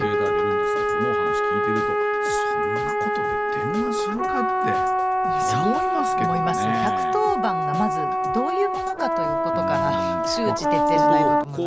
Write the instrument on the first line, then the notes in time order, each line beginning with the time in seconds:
trombone
0.00 G#4
4.18 F#4
8.97 E4
10.61 D4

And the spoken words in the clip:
のデータ出るんですが、このお話聞いてるとそんなことで電話するかって思いますけどね。思います。110番がまずどういうものかということからうん。周知徹底しないとと思いますね。